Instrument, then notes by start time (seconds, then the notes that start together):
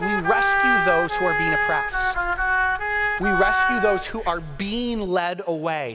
oboe
0.00 G#4
0.23 G4
1.09 G#4
1.92 F#4
2.14 F4
2.37 F#4
2.78 G#4
3.22 F#4